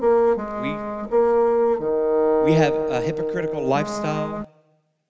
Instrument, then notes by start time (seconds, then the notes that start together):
bassoon
0.00 A#3
0.36 G#3
1.10 A#3
1.79 D#3
3.74 G#3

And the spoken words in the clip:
we we have a hypocritical lifestyle,